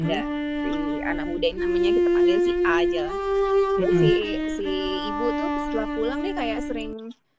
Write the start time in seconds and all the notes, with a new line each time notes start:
0.02 D4
1.57 F4
3.08 G4
3.83 F4
4.23 D#4
4.64 D4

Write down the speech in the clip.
muda si anak muda ini namanya kita panggil si A aja lah. Terus mm-hmm. si si ibu tuh setelah pulang dia kayak sering